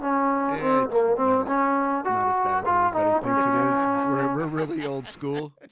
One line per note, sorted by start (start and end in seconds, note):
0.00 0.59 C#4
0.59 0.89 C4
0.89 1.16 A#3
1.16 1.45 C4
1.47 2.04 C#4
2.04 2.63 F#4
2.65 2.92 F4
2.92 3.22 D#4
3.22 4.40 C#4